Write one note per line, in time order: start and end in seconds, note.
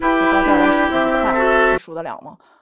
0.00 1.29 E4
0.00 0.44 E4
0.00 1.33 G4
0.00 0.90 B4
0.44 0.89 D4
0.90 1.78 C4
0.90 1.78 E5
1.33 1.78 F#4
1.33 1.78 A4